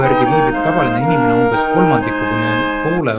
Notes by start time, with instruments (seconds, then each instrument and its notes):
0.00 bassoon B3, clarinet D#4, oboe D#5, flute G5
0.24 bassoon A#3, oboe C#5
0.51 bassoon G#3, oboe C5, flute F5
1.00 bassoon A#3, clarinet D4, oboe A#4
1.49 bassoon D#3, clarinet D#4, flute G5
2.00 bassoon G#3, oboe C5, flute G#5